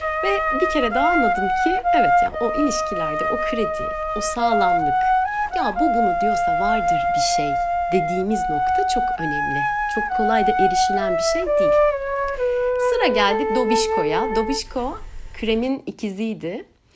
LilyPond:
\new Staff \with { instrumentName = "flute" } { \time 4/4 \tempo 4 = 131 dis''2 f''4 fis''4 | f''4 dis''2.~ | dis''4. f''4 fis''4 gis''8 | fis''16 gis''16 f''2.~ f''8~ |
f''2 fis''2 | gis''2 fis''2 | e''4 d''4 cis''4 b'4~ | b'4 a'2. | }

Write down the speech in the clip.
ve bir kere daha anladım ki evet ya o ilişkilerde o kredi, o sağlamlık ya bu bunu diyorsa vardır bir şey dediğimiz nokta çok önemli. Çok kolay da erişilen bir şey değil. Sıra geldi Dobişko'ya. Dobişko kremin ikiziydi.